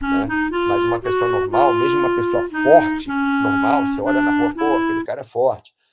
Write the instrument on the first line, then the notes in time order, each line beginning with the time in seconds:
clarinet
0.01 C#4
0.26 D#4
0.50 F4
1.01 F#4
1.49 F4
2.50 D#4
3.06 C#4
4.02 D4
4.54 E4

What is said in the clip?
Né? Mas uma pessoa normal, mesmo uma pessoa forte, normal, você olha na rua, pô, aquele cara é forte,